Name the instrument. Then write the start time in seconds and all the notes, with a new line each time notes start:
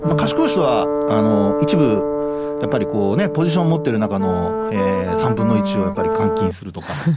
bassoon
0.00 D3
4.17 A3
4.73 B3
5.05 A3
5.36 G3
5.94 A3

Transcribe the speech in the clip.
まあ、賢い人は、あの、一部、やっぱりこうね、ポジションを持ってる中の、えー、3分の1をやっぱり換金するとか。